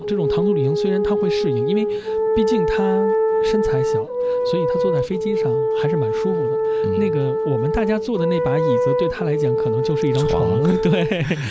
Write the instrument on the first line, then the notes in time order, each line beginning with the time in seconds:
horn
0.00 G#4
2.03 A4
4.07 B4
5.10 A4
8.13 B4
9.17 A4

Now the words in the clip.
这种长途旅行虽然他会适应，因为毕竟他身材小，所以他坐在飞机上还是蛮舒服的。那个我们大家坐的那把椅子对他来讲可能就是一张床。对，